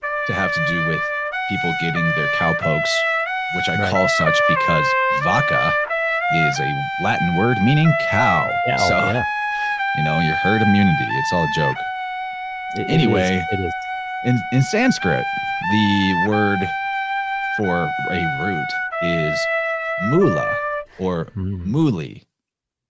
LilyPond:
\new Staff \with { instrumentName = "trumpet" } { \time 4/4 \tempo 4 = 92 d''2 fis''4 d''4 | e''4 fis''4 e''8 d''8 c''4 | d''4 e''8 f''8 g''2 | e''4 f''4 gis''4 g''4~ |
g''4 a''4 fis''2~ | fis''2. g''4 | a''4 g''2 fis''4~ | fis''4 e''2 d''4 | }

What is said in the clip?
to have to do with people getting their cowpokes, which I Right. call such because vaca is a Latin word meaning cow. Oh, so yeah. you know your herd immunity. It's all a joke. It- it is. anyway. it is. In in Sanskrit, the word for a root is mula or Mm, muli.